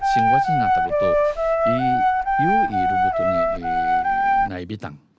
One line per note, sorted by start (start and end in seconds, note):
0.00 0.43 G5
0.43 0.88 F#5
0.89 1.34 D5
1.35 1.78 E5
1.78 2.23 F#5
2.24 2.69 G5
2.70 3.12 F#5
3.12 3.57 E5
3.61 4.03 F#5
4.03 4.48 G5